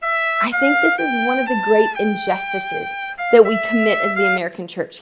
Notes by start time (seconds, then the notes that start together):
0.01 E5
0.51 F5
0.98 G5
1.46 A5
1.95 G5
3.17 F5
3.44 E5
4.16 F5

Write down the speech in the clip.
I think this is one of the great injustices that we commit as the American church.